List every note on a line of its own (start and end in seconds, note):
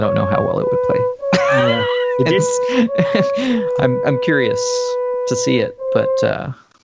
0.00 0.58 C#5
0.58 1.16 B4
1.19 1.74 C#5
1.74 2.86 B4
2.86 3.44 C#5
3.46 5.77 B4
5.78 6.35 C5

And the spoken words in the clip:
don't know how well it would play. Yeah, it did. I'm I'm curious to see it, but uh,